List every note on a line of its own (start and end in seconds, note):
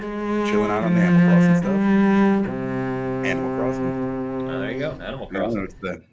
0.00 0.81 G#3
0.81 1.62 F3
1.63 2.44 G3
2.47 4.90 C3